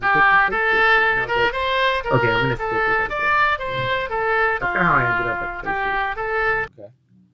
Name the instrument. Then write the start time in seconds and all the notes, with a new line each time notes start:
oboe
0.01 G4
0.50 A4
1.27 A#4
1.52 C5
2.04 A#4
2.58 A4
3.09 D5
3.59 C5
4.09 A4
4.60 F4
5.64 G4
6.15 A4